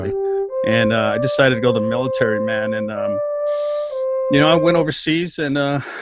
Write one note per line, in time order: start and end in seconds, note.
0.00 0.49 G4
0.49 0.95 C5
0.95 1.44 D5
1.49 2.94 C5
2.94 3.90 D5
3.90 4.88 C5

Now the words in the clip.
Okay. And uh, I decided to go the military, man, and um, you know, I went overseas and, uh,